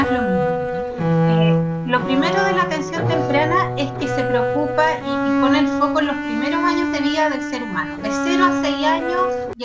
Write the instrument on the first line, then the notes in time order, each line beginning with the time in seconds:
double bass
0.00 B3
0.99 E3
1.99 F#3
3.00 B2
4.00 B3
5.00 C#4
5.99 D4
8.00 C#4
8.99 B3